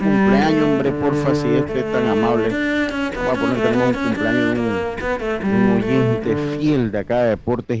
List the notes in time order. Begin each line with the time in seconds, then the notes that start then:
0.00 G3
0.43 A3
0.87 D3
1.67 A3
2.50 D4
2.91 C#4
3.15 B3
3.35 C#4
3.55 A3
3.74 B3
3.93 C#4
4.15 D4
4.56 A#3
5.00 B3
5.19 A3
5.42 G3
5.81 A3
6.23 D3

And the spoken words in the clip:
cumpleaños, hombre, porfa, si es usted tan amable. Vamos a poner, tenemos un cumpleaños de un, de un oyente fiel de acá de Deportes